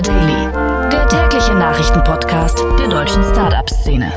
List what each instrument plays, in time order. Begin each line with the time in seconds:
0.00 bassoon G3, clarinet D4, oboe G4, flute A#4
0.24 clarinet D#4
0.51 bassoon A3, clarinet D4, oboe F4, flute C5
0.76 clarinet C4
1.02 bassoon A#3, clarinet A#3, flute D5
2.01 bassoon A#2
2.53 bassoon A#3, clarinet F4, oboe A#4
2.81 bassoon A3
3.02 bassoon G3, clarinet G4, flute D#5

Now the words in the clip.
Daily, der tägliche Nachrichtenpodcast der deutschen Startup-Szene.